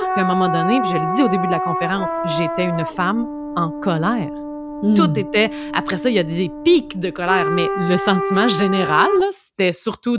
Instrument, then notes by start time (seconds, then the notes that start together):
trombone
0.00 F#4
1.98 E4
2.92 D4
7.26 G4